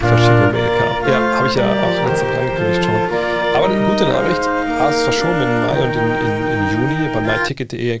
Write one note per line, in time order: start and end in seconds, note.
0.00 0.52 A#2
0.00 0.51 D4
0.00 0.50 F4
0.00 0.53 A#4
0.51 1.03 A#3
0.51 1.54 F4
0.51 1.04 A#4
0.51 1.02 D5
1.02 1.55 A3
1.02 1.55 C5
1.02 1.53 F5
1.55 1.79 G3
1.55 2.57 G4
1.55 2.58 A#4
1.55 2.06 D5
1.79 2.05 F3
2.06 2.56 D#3
2.06 3.09 C5
2.56 3.08 F3
2.56 3.61 F4
2.56 3.09 A4
3.09 3.61 A#3
3.09 4.12 A#4
3.09 3.61 D5
3.61 4.14 G3
3.61 5.16 D#4
3.61 4.12 D#5
4.12 4.66 G#3
4.12 4.64 C5
4.12 5.71 F5
4.66 5.69 A#3
4.66 7.48 A#4
5.19 5.70 D4
5.70 7.48 D#3
5.70 7.24 D#4
5.70 7.48 G5
7.24 7.48 F4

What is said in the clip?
die Verschiebung-Mail kam. Ja, habe ich ja auch letztens angekündigt schon. Aber gute Nachricht, A ist verschoben in Mai und in, in, in Juni. Bei myticket.de